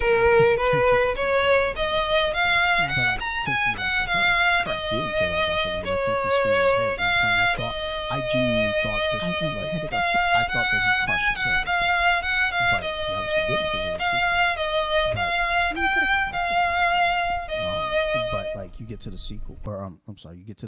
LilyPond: \new Staff \with { instrumentName = "violin" } { \time 4/4 \tempo 4 = 103 ais'4 b'4 cis''4 dis''4 | f''4 fis''8 ais''8 gis''8 fis''8 f''4 | dis''2 cis''2 | f''4 dis''2.~ |
dis''4 f''4 fis''4 gis''8 fis''8 | f''4 fis''8 f''8 dis''2 | f''4 dis''4 f''4 g''4 | f''2 dis''2 | }